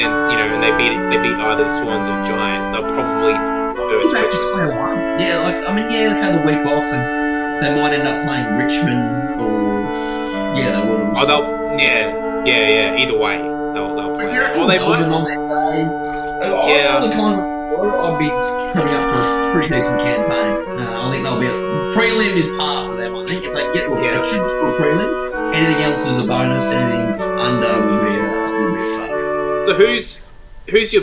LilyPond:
<<
  \new Staff \with { instrumentName = "flute" } { \time 4/4 \tempo 4 = 64 a'2 b'4 a'4 | d''4 e''4 fis''2~ | fis''2. e''4~ | e''2 fis''2~ |
fis''1~ | fis''4 d''4 cis''2~ | cis''4 dis''2 b'4 | e''4 d''4 cis''4 d''4 | }
  \new Staff \with { instrumentName = "oboe" } { \time 4/4 fis'8 g'8 a'8 fis'8 g'4 e'4 | b'4 a'2.~ | a'2 b'2 | a'1~ |
a'2. b'4 | d''4 fis'8 gis'8 ais'2~ | ais'4 b'8 ais'8 b'4 fis'4 | b'4 a'2. | }
  \new Staff \with { instrumentName = "clarinet" } { \time 4/4 d'2. cis'4 | fis'4 e'4 d'2~ | d'1~ | d'4 cis'4 d'2~ |
d'1 | cis'4 d'8 e'8 fis'2~ | fis'4. e'8 fis'4 dis'4 | e'4 fis'4 e'4 fis'4 | }
  \new Staff \with { instrumentName = "bassoon" } { \time 4/4 d8 e8 fis8 d8 g4 a4 | b4 cis'4 d'2 | d4 d'8 cis'8 b8 a8 g4 | a2 d2~ |
d2 d'4 b4 | ais4 b4 fis2~ | fis4 b2 a4 | g4 fis8 g8 a4 d4 | }
>>